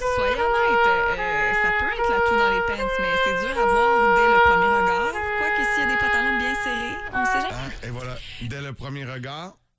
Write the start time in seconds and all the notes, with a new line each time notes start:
0.00 B4
0.37 A#4
1.17 G#4
1.97 A#4
2.78 C5
3.55 A#4
5.13 G#4
7.12 F#4